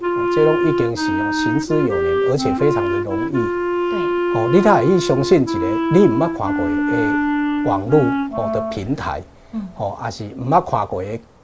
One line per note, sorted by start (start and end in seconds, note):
0.00 0.93 F4
0.93 1.64 D#4
1.67 1.88 F4
1.88 2.35 G4
2.35 2.58 C4
2.58 3.06 F4
3.06 3.30 E4
3.31 5.43 F4
5.43 6.38 E4
6.42 7.85 D4
7.85 8.29 C#4
8.29 8.76 A3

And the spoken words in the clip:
哦，这种已经是哦行之有年，而且非常的容易。对，哦，你太去相信一个你唔捌看过诶。网络吼的平台，嗯，吼还是唔捌看过的